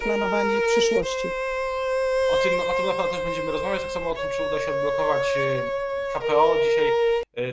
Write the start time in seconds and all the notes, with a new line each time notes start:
0.00 A#4
1.02 C5
4.15 C#5
6.20 A#4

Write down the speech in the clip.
planowanie przyszłości. O tym, o tym na pewno też będziemy rozmawiać, tak samo o tym, czy uda się odblokować y, KPO. Dzisiaj y,